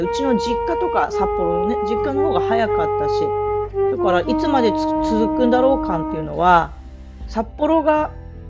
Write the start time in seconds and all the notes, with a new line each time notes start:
0.00 A#4
1.07 G#4
2.10 G4
2.62 G#4
3.70 G4
3.94 F4
4.21 D#4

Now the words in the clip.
うちの実家とか札幌のね、実家の方が早かったし。だから、いつまで続くんだろう感っていうのは、札幌が